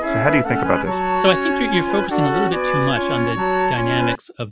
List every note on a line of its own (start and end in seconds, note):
0.00 0.24 C#4
0.00 0.21 E4
0.00 0.42 G#4
0.00 0.44 E5
0.21 0.42 B3
0.21 0.42 D4
0.42 0.63 A3
0.42 0.86 C#4
0.42 0.64 A4
0.42 0.63 F#5
0.63 0.84 G#3
0.63 0.85 B4
0.63 0.84 G#5
0.84 1.25 F#3
0.84 1.69 F#4
0.84 1.88 C#5
0.84 1.28 A5
1.25 2.08 C#4
1.25 2.09 G#5
1.69 2.07 F4
1.88 2.09 B4
2.07 2.29 D4
2.07 2.91 F#4
2.07 2.51 A4
2.07 2.51 F#5
2.30 2.51 C#4
2.51 2.93 B3
2.51 2.92 D5
2.51 3.34 G#5
2.92 3.35 C#4
2.92 3.34 F4
2.92 3.97 C#5
3.34 3.76 F#3
3.34 3.73 F#4
3.34 3.76 A5
3.73 4.15 C#4
3.73 4.14 F4
3.73 4.15 G#5
3.97 4.15 B4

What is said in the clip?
So, how do you think about this? So, I think you're, you're focusing a little bit too much on the dynamics of